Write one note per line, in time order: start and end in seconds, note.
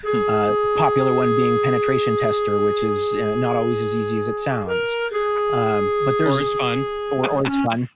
0.03 4.67 G#4
4.67 5.11 A#4
5.11 7.43 G#4
7.45 7.66 C#4